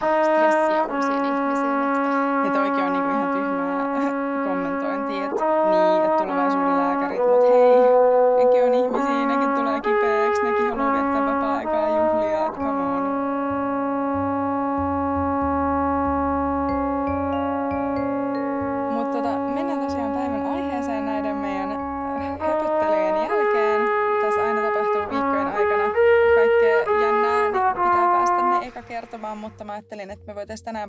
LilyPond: \new Staff \with { instrumentName = "trombone" } { \time 4/4 \tempo 4 = 67 dis'4 cis'2.~ | cis'2 dis'4 cis'4 | b2 cis'4 gis'4 | cis'4 dis'4 cis'2~ |
cis'1~ | cis'1~ | cis'4 dis'4 gis'2 | cis'8 gis'8 ais'4 gis'8. fis'16 f'4 | }